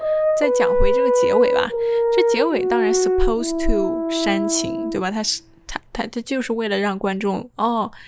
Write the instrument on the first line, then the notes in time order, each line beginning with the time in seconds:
horn
0.00 D#5
0.41 B4
1.70 A#4
2.50 F#4
3.36 E4